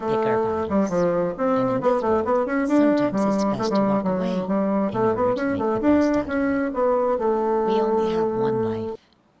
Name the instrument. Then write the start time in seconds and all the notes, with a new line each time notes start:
bassoon
0.00 A3
0.69 G3
0.89 F3
1.37 C4
1.80 B3
2.01 A3
2.24 B3
2.45 C#4
2.68 D4
3.12 G3
3.57 A3
3.69 G3
4.03 F#3
4.47 G3
4.92 A3
5.15 B3
5.35 C#4
5.57 A3
5.80 D4
6.26 C#4
6.73 B3
7.18 A3